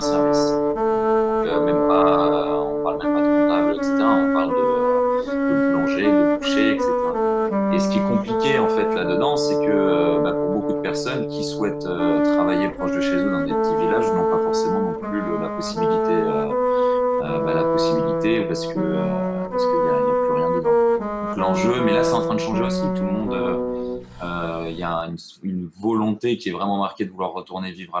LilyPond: \new Staff \with { instrumentName = "bassoon" } { \time 4/4 \tempo 4 = 80 d4 a4 d2 | d'4 cis'4 b4 cis'4 | d'8 cis'8 b8 a8 g4 a4 | d1 |
d'4 cis'4 a2 | gis4 a4 b4 e4~ | e4 fis4 b4. ais8 | gis8 fis8 e4 fis4 b,4 | }